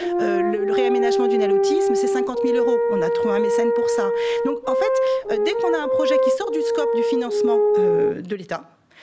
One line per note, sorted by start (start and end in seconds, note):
0.00 0.56 F4
0.56 2.30 G4
2.32 4.63 A#4
4.63 5.21 C5
5.25 5.51 G#4
5.51 5.80 A#4
5.81 6.39 C5
6.41 7.26 A#4
7.26 8.13 G#4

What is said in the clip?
Euh, le, réaménagement d'une aile autisme, c'est 50 000 euros. On a trouvé un mécène pour ça. Donc, en fait, euh, dès qu'on a un projet qui sort du scope du financement de l'État,